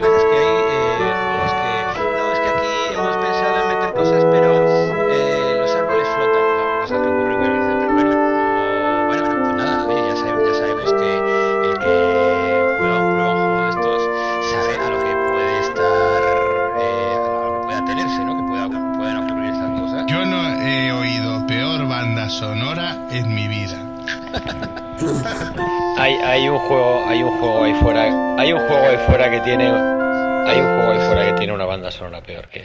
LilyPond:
<<
  \new Staff \with { instrumentName = "trumpet" } { \time 4/4 \tempo 4 = 61 cis''4 d''4 e''4 dis''4 | e''2 c''4 b'4 | a'2 d''4 e''4 | f''2 d''4 c''4 |
f''4 g''2.~ | g''1~ | g''2 a''2~ | a''4 g''4. f''4. | }
  \new Staff \with { instrumentName = "horn" } { \time 4/4 a'2 b'4 a'4 | gis'4 b'4 a'4 g'4~ | g'4 f'2 ais'4 | c''4 a'4 ais'4 g'4 |
c''4 d''4 c''2~ | c''1~ | c''1 | d''2 c''2 | }
  \new Staff \with { instrumentName = "trombone" } { \time 4/4 e'4 fis'4 e'4 fis'4 | b4 e'2 d'4~ | d'2. g'4 | c'4 f'2 e'4 |
f'2. e'4~ | e'1~ | e'2 f'2~ | f'2 e'4 a'4 | }
  \new Staff \with { instrumentName = "tuba" } { \time 4/4 a4 fis4 gis4 fis4 | e4 gis4 a4 b8 c'8 | d'4. c'8 ais8 a8 g4 | a4 f4 ais2 |
a4 ais4 c'2~ | c'1~ | c'2 f'4. e'8 | d'8 c'8 ais4 c'4 f4 | }
>>